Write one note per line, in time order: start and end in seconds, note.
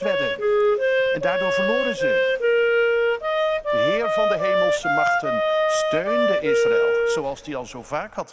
0.00 0.38 C#5
0.38 0.77 G#4
0.77 1.18 C5
1.20 1.97 C#5
1.97 2.38 C5
2.39 3.20 A#4
3.20 3.60 D#5
3.64 4.00 D5
4.00 4.38 D#5
4.38 4.78 D5
4.82 5.22 F5
5.22 6.03 D#5
6.03 6.42 D5
6.42 7.23 A#4